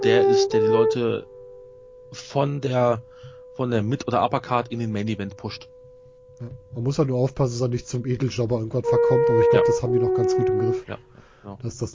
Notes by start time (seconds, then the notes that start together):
0.00 G4
0.50 A4
0.97 B4
8.83 A#4
9.84 F#4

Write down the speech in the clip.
der ist, der die Leute von der von der Mid- oder Uppercard in den Main Event pusht. Ja. Man muss halt nur aufpassen, dass er nicht zum Edeljobber irgendwann verkommt, aber ich glaube, Ja. das haben die noch ganz gut im Griff, Ja, genau. dass das